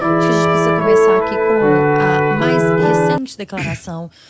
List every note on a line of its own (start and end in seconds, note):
0.00 0.81 E3
0.00 1.60 E4
0.00 0.80 G#4
0.00 0.80 D5
0.80 1.61 A3
0.80 2.38 A4
0.80 1.20 C#5
1.21 3.18 B4
1.61 2.38 D3
1.61 2.39 F#4
2.38 3.18 E3
2.38 2.79 E4
2.38 3.18 G#4
2.81 3.18 D4